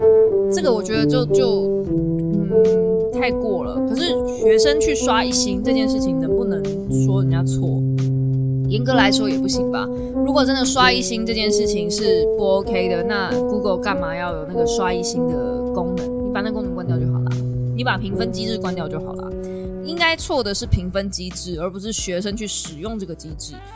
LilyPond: \new Staff \with { instrumentName = "tuba" } { \time 4/4 \tempo 4 = 96 a8 g8 fis8 d8 g4 e4 | a4 b4 c'8 b8 a4 | b4 c'4 g4 c4~ | c2~ c16 c'4 b8.~ |
b16 c'4 fis4 gis4 a8.~ | a16 ais4 b4 cis'4 ais8.~ | ais16 b2~ b8. b,4~ | b,4 fis2. | }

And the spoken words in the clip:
这个我觉得就就嗯太过了。可是学生去刷一星这件事情，能不能说人家错？严格来说也不行吧。如果真的刷一星这件事情是不 OK 的，那 Google 干嘛要有那个刷一星的功能？你把那功能关掉就好了，你把评分机制关掉就好了。应该错的是评分机制，而不是学生去使用这个机制。